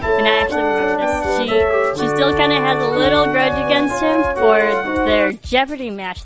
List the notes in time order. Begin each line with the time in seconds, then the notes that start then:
0.00 A3 E4 C#5 A5
0.49 D4 A4 F#5
0.78 C#4
1.00 B3 D5 G5
1.21 G3 B4 F#5
1.47 A3 A4 C#5 E5
1.71 G4
1.93 D3 F#4 A4 D5
2.91 D4 F#5
3.38 C#4 D5 G#5
3.63 B3
3.88 C#4 F4 C#5
4.35 A3 F#4 F#5
4.60 F4
4.84 D#4 F#4 C5